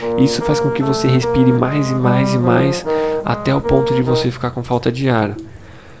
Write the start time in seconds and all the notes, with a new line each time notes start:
0.00 A#2
0.39 A#3
0.80 A3
1.20 A#3
1.60 G#3
2.01 G3
2.41 F3
2.84 D#3
3.23 G#3
3.62 A#3
4.05 D#3